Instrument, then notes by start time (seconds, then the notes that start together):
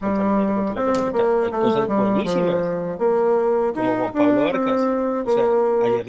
bassoon
0.01 G3
0.75 C4
1.12 A#3
1.51 A3
1.87 G3
2.24 F3
2.98 A#3
3.75 D#4
4.13 D4
4.50 C4
5.25 A#3